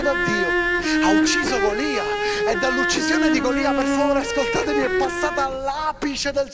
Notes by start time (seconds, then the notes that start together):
0.00 F4
0.83 D#4
1.26 F4
1.49 G4
1.70 G#4
2.54 F4
2.98 D#4
3.37 C#4
4.22 A#4
4.63 G#4
4.84 F#4
5.04 F4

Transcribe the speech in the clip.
da Dio, ha ucciso Golia e dall'uccisione di Golia, per favore ascoltatemi, è passata all'apice del